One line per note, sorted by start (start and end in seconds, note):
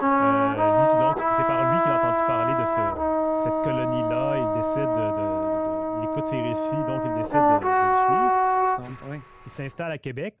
0.00 0.56 C#4
0.56 1.16 D#4
1.17 2.95 E4
2.95 7.30 D#4
7.31 7.61 D4
7.61 8.81 F#4